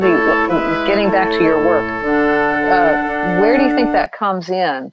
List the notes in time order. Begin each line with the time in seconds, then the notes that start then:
0.00 A3 E4 A4 C#5
0.48 G#3 B4 E5
1.02 A3 A4 C#5
1.51 A2
2.01 D3 D4 F#5
3.07 D4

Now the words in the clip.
Do you, getting back to your work, uh, where do you think that comes in?